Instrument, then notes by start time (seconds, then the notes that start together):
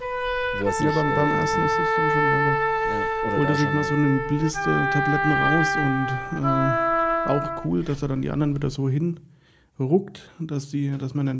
oboe
0.00 B4
0.65 A4
4.53 G4
6.41 E4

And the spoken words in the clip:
Wo er sich, ja, beim, beim äh, ersten ist es dann schon, ja, da ja, holt er sich mal so einen Blister Tabletten raus und äh, auch cool, dass er dann die anderen wieder so hinruckt, dass, die, dass man nicht